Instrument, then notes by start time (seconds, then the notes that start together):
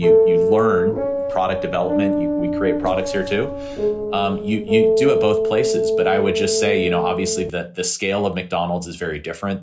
tuba
0.01 A3
0.95 C#4
1.87 D4
2.83 C#4
3.76 G#3
4.67 A3